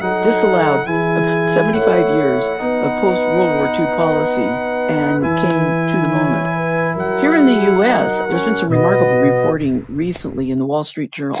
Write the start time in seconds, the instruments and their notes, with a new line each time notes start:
0.00 tuba F#3, trombone D#4, horn A4, trumpet F#5
0.85 tuba E3, trombone E4, horn G#4, trumpet G#5
1.72 tuba A3, horn C#5, trumpet F#5
2.59 tuba B3, trombone D#4, horn B4
5.21 tuba E3, trombone E4, trumpet G#5
6.09 horn C#5
6.55 horn B4
6.93 tuba F#3, horn A#4, trumpet F#5
7.36 horn G#4
7.84 trombone D#4, horn A#4
8.29 trombone C#4
8.68 tuba B2, trombone B3, horn F#4, trumpet D#5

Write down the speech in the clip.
disallowed about 75 years of post World War II policy and came to the moment. Here in the U.S., there's been some remarkable reporting recently in the Wall Street Journal,